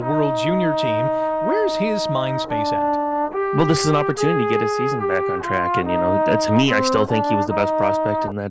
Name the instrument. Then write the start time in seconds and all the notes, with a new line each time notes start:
trombone
0.00 D#4
2.48 D4
3.32 G4
4.16 G#4
4.99 G4
5.42 F4
5.84 D#4
6.66 C4
7.09 D4
7.48 D#4